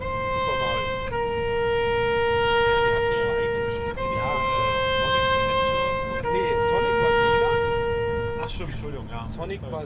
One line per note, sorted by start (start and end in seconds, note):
0.00 1.11 C5
1.11 3.94 A#4
3.96 6.23 C5
6.23 8.50 A#4